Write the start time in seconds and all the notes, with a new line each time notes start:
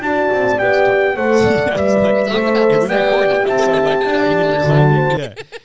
0.00 D4 F#4 D5 A5
0.32 C4
0.57 B3 G4 G5
1.15 A3 A4 C5 F#5
1.43 D5
1.73 G3 B4 E5
2.30 A3 A4 C5
2.87 B3 G4 D5 G5
3.44 C4 E5 A5
4.04 D4 D5
4.60 D3 F#4
4.94 C5